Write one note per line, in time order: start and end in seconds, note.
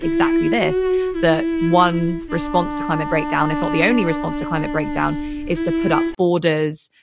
0.02 0.58 E4
0.58 1.14 F#4
1.14 2.28 E4
2.28 5.55 D4
5.55 6.12 E4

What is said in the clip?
exactly this that one response to climate breakdown, if not the only response to climate breakdown, is to put up borders,